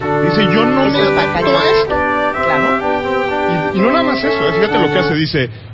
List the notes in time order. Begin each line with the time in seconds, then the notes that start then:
0.00 D3 D4 F#4 A4
0.93 G3 G4 B4
1.37 A3 E4 A4 C5
1.86 B3 D4 G4 D5
2.33 C4 E5
2.80 B3 D4 G5
3.03 C4
3.29 D4
3.74 C4 E5
4.21 A3 C#4 A4
4.67 D3 D4 F#5
4.90 C#4